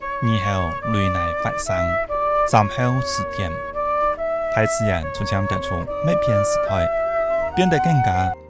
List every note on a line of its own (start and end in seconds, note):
0.00 0.81 C#5
0.81 1.64 D5
1.65 2.07 E5
2.08 2.50 D5
2.50 3.73 C#5
3.73 4.15 D5
4.17 5.00 E5
5.01 5.84 C#5
5.85 6.67 D5
6.67 7.50 E5
7.51 8.34 F#5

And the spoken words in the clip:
而后泪来发生，三后是甜。太词人从讲得出每片时代，变得更加